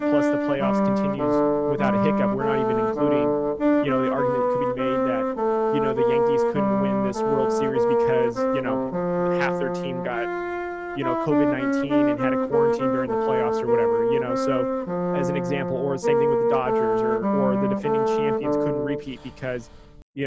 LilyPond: \new Staff \with { instrumentName = "bassoon" } { \time 4/4 \tempo 4 = 101 d'4 g4 d4 g4 | a4 d4 d'8 c'8 b4 | c'4 a4 ais4 g4 | a4 ais4 c'8 c8 f4~ |
f4 f'4. e'8 d'8 cis'8 | d'8 c'8 ais8 c'8 a4 ais4 | c'4 f2 ais4 | a4 g4 a4 d4 | }